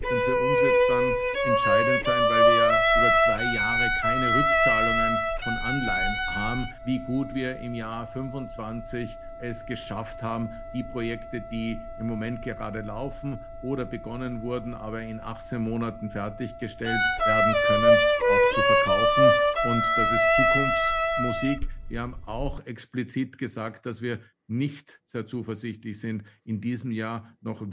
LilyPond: \new Staff \with { instrumentName = "violin" } { \time 4/4 \tempo 4 = 89 b'2 cis''4 d''4 | e''4 fis''4 e''2 | fis''2 e''2~ | e''1~ |
e''1~ | e''1~ | e''4 fis''8 e''8 d''4 b'8 cis''8 | d''4 e''2. | }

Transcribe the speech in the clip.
Und für uns wird dann entscheidend sein, weil wir ja über zwei Jahre keine Rückzahlungen von Anleihen haben, wie gut wir im Jahr 25 es geschafft haben, die Projekte, die im Moment gerade laufen oder begonnen wurden, aber in 18 Monaten fertiggestellt werden können, auch zu verkaufen. Und das ist Zukunftsmusik. Wir haben auch explizit gesagt, dass wir nicht sehr zuversichtlich sind, in diesem Jahr noch